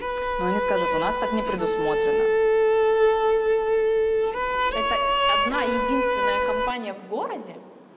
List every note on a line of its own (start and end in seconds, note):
0.00 1.57 B4
1.57 4.33 A4
4.33 4.72 B4
4.72 5.50 C#5
5.52 6.70 B4